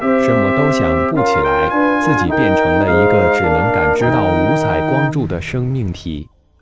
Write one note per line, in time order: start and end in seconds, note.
0.00 1.14 C4
0.00 1.14 G4
0.00 1.15 C5
0.00 1.15 E5
1.14 1.71 C#4
1.14 2.28 F4
1.14 1.72 A#4
1.14 1.44 F5
1.44 1.69 G5
1.69 2.28 D4
1.69 2.00 B4
1.69 2.27 G#5
2.01 2.15 A#4
2.15 2.29 F4
2.28 3.42 D#4
2.28 2.86 D#4
2.28 2.86 A#4
2.28 2.86 G5
2.86 3.44 G#3
2.86 3.41 C5
2.86 4.00 F5
3.41 4.03 A#3
3.41 3.99 D4
3.41 5.13 A#4
4.00 5.19 D#3
4.00 5.15 D#4
4.00 5.15 G5